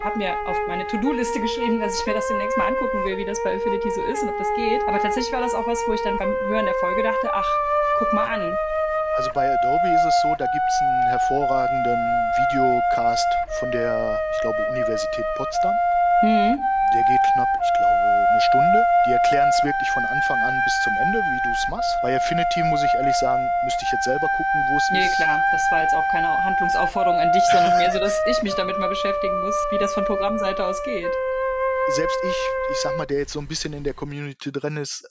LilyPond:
\new Staff \with { instrumentName = "flute" } { \time 4/4 \tempo 4 = 58 gis'4 ais'4 c''4 ais'4 | gis'4 ais'4 c''4 d''4 | dis''4 f''4 fis''4 f''4~ | f''4 dis''2 f''4 |
g''4 f''2 g''4~ | g''4 f''2 g''4~ | g''2 f''4 dis''8 d''8~ | d''2 c''2 | }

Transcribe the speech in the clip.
habe mir auf meine To-Do-Liste geschrieben, dass ich mir das demnächst mal angucken will, wie das bei Infinity so ist und ob das geht. Aber tatsächlich war das auch was, wo ich dann beim Hören der Folge dachte, ach, guck mal an. Also bei Adobe ist es so, da gibt's einen hervorragenden Videocast von der, ich glaube, Universität Potsdam. Hm. Der geht knapp, ich glaube, eine Stunde. Die erklären es wirklich von Anfang an bis zum Ende, wie du es machst. Bei Affinity muss ich ehrlich sagen, müsste ich jetzt selber gucken, wo es Nee, ist. klar, das war jetzt auch keine Handlungsaufforderung an dich, sondern mehr so, dass ich mich damit mal beschäftigen muss, wie das von Programmseite aus geht. Selbst ich, ich sag mal, der jetzt so ein bisschen in der Community drin ist,